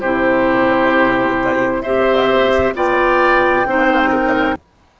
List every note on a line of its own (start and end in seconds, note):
0.00 1.83 C3
0.00 1.85 E4
0.00 1.82 G4
0.00 1.82 C5
1.82 2.74 C4
1.82 2.74 G4
1.82 2.73 C5
1.82 2.73 E5
2.74 3.65 B3
2.74 3.65 F4
2.74 3.66 D5
2.74 4.56 G5
3.65 4.56 C4
3.65 4.56 D#4
3.65 4.09 C5
4.09 4.55 A#4